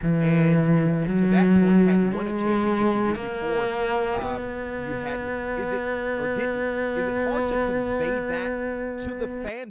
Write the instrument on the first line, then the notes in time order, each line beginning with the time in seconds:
cello
0.02 E3
1.07 F#3
2.11 G#3
3.15 A#3
4.21 B3